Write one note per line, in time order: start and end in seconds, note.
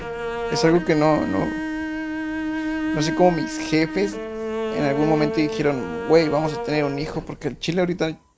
0.00 0.75 A#3
0.77 4.12 D#4
4.12 5.62 A3
5.64 7.14 A#3